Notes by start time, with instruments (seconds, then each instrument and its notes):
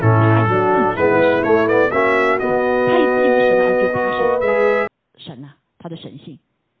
0.00 tuba A2, trombone C#4, horn E4, trumpet A4
0.49 tuba F#3, trombone D4, horn F#4
0.94 tuba G#3, trombone B3, horn E4, trumpet B4
1.43 trombone A3, tuba A3, trumpet C#5
1.66 trombone B3, trumpet D5
1.90 tuba A#3, trombone C#4, horn F#4, trumpet E5
2.39 trombone B3, tuba B3, trumpet D#5
3.93 trombone F#4, horn B4
4.18 tuba A#3
4.40 tuba G#3, trumpet E5
4.46 trombone G#4